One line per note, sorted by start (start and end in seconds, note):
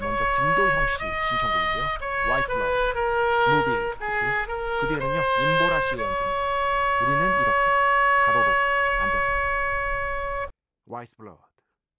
0.00 0.99 C#5
0.99 1.99 D#5
2.00 2.48 C#5
2.48 2.94 B4
2.94 3.94 A#4
4.00 4.48 G#4
4.48 4.98 A#4
4.99 5.97 C5
5.97 10.47 C#5